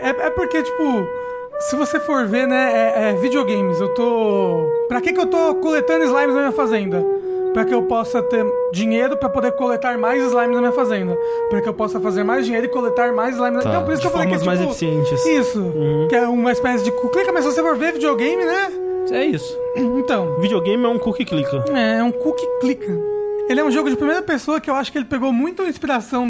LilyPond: \new Staff \with { instrumentName = "horn" } { \time 4/4 \tempo 4 = 79 b'2 d''4 cis''4 | b'4. ais'4 fis'4 b'8~ | b'8 a'8 g'8 fis'4 b'4 cis''8~ | cis''4 b'4. ais'4 fis'8~ |
fis'8 b'4 cis''2 b'8~ | b'8 ais'4 b'2 ais'8~ | ais'8 fis'4 b'2~ b'8 | cis''4 b'4 gis'2 | }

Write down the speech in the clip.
É, é porque, tipo, se você for ver, né, é, é videogames. Eu tô. Pra que, que eu tô coletando slimes na minha fazenda? Pra que eu possa ter dinheiro pra poder coletar mais slimes na minha fazenda. Pra que eu possa fazer mais dinheiro e coletar mais slimes. Tá. Então, por isso De que eu falei que é, formas mais tipo, eficientes. Isso. Que é uma espécie de clica, mas se você for ver videogame, né? É isso. Então. Videogame é um cookie clicker. É, é um cookie clicker. Ele é um jogo de primeira pessoa que eu acho que ele pegou muito inspiração